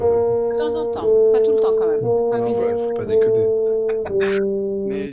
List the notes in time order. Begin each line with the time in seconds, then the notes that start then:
0.00 A#3
1.01 A3
2.02 A#3
3.06 A3
4.08 G3